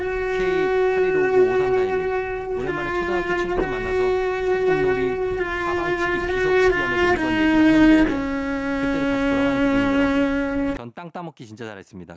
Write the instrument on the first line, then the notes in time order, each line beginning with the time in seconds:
cello
0.00 F#4
2.67 F4
3.60 F#4
5.38 F4
6.28 F#4
6.70 F4
7.16 D#4
8.07 C#4